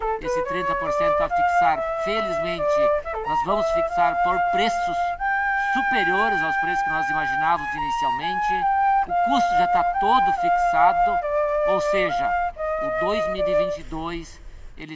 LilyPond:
\new Staff \with { instrumentName = "flute" } { \time 4/4 \tempo 4 = 139 a'8 b'8 cis''4 d''4 f''4 | e''2 d''4 e''16 a'16 ais''8 | e''4 f''2. | g''1~ |
g''4. gis''8 ais''4 gis''4 | g''4 f''2 g''4 | f''2 d''2 | f''4 dis''2 d''4 | }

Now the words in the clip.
esse 30% a fixar, felizmente, nós vamos fixar por preços superiores aos preços que nós imaginávamos inicialmente, o custo já está todo fixado, ou seja, o 2022 ele